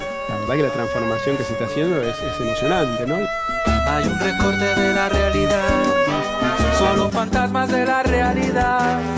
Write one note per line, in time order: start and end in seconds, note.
0.00 2.02 C#5
2.02 3.04 D#5
3.07 4.07 E5
4.07 5.08 F#5
5.08 5.59 D#5
5.60 6.11 C#5
6.11 7.10 D#5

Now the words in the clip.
La verdad que la transformación que se está haciendo es, es emocionante, ¿no? Hay un recorte de la realidad, solo fantasmas de la realidad,